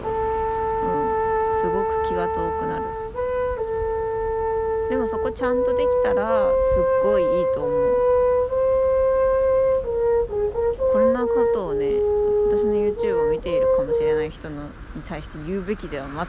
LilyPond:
\new Staff \with { instrumentName = "horn" } { \time 4/4 \tempo 4 = 134 a'1~ | a'2. b'4 | a'1 | b'2 c''2~ |
c''4 b'2 c''4~ | c''2 ais'4 gis'8 ais'8 | c''4 ais'4 gis'2~ | gis'4 ais'4 c''4 ais'4 | }